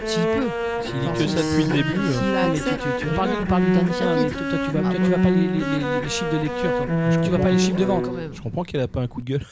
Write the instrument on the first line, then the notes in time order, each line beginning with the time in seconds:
cello
0.00 A3
0.42 A#3
0.87 A#2
1.26 D#3
1.76 D#4
1.96 C#4
2.13 C4
2.59 C#4
2.79 B3
3.03 A#3
3.24 G#3
3.46 F#3
3.87 B3
4.34 C#4
4.73 F#3
5.60 C#4
5.81 B3
6.05 A#3
6.46 B3
6.87 E3
7.33 F#3
7.77 B2